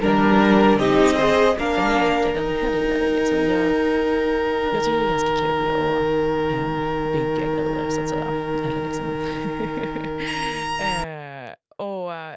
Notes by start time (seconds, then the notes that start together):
0.00 G3 D4 A#4
0.77 C4 D#4 G4 D#5
1.15 G#4 C5
1.58 A#3 D4 A#4 F5
2.35 D#4 G5
4.72 D#3
10.26 A#5